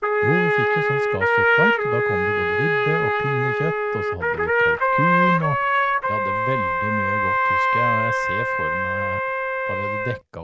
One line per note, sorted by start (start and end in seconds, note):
0.02 1.20 G#4
1.20 1.78 A#4
1.78 4.18 G#4
4.21 4.36 A#4
4.37 4.46 G#4
4.46 4.76 A#4
4.80 5.40 C5
5.41 6.01 C#5
6.02 10.21 C5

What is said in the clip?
Jo, vi fikk jo sånn Skasup flight, og da kom det både ribbe og pinnekjøtt, og så hadde vi kalkun, og vi hadde veldig mye godt, husker jeg. Og jeg ser for meg da vi hadde dekka